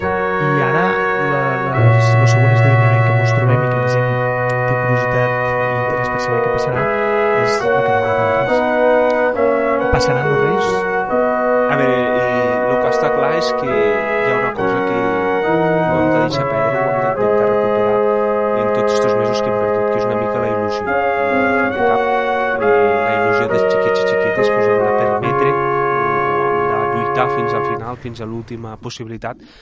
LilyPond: <<
  \new Staff \with { instrumentName = "trumpet" } { \time 4/4 \tempo 4 = 69 cis''2 e''2 | dis''2.~ dis''8. e''16~ | e''8. fis''2 e''8 fis''8.~ | fis''8. dis''2. e''16~ |
e''8. fis''2 e''4 dis''16~ | dis''1 | f''4 fis''4 f''4 dis''4~ | dis''4 cis''2. | }
  \new Staff \with { instrumentName = "horn" } { \time 4/4 ais'2 cis''2 | b'1~ | b'8. cis''4 b'4 cis''8 b'8 ais'16~ | ais'8. b'2.~ b'16~ |
b'8. ais'4. c''8 cis''4 c''16~ | c''1 | cis''1 | c''4 gis'2. | }
  \new Staff \with { instrumentName = "trombone" } { \time 4/4 fis'1~ | fis'2.~ fis'8. gis'16~ | gis'8. fis'8 e'8 dis'4 cis'4 fis'16~ | fis'2.~ fis'8. gis'16~ |
gis'8. cis'4 dis'4 e'8 fis'8 gis'16~ | gis'1~ | gis'4 fis'4 gis'4 ais'4 | gis'8 fis'8 f'2. | }
  \new Staff \with { instrumentName = "tuba" } { \time 4/4 fis2 ais,2 | b,2~ b,8. b8 ais8 gis16~ | gis8. ais4 b4 ais4 gis16~ | gis16 fis8 b2 ais4 gis16~ |
gis8. fis4 e8 dis8 cis4 gis16~ | gis1 | cis'8 c'8 ais4 gis4 fis4 | gis4 cis2. | }
>>